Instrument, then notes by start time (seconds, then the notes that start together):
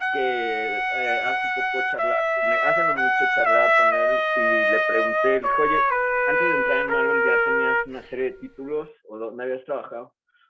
trumpet
0.00 F#5
1.98 E5
2.96 F#5
3.45 E5
3.91 D#5
5.43 C#5
5.90 B4
6.89 A#4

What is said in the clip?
que eh, hace poco charlaba con él, hace no mucho charlaba con él y le pregunté, le dije, oye, antes de entrar en Marvel ya tenías una serie de títulos o dónde habías trabajado.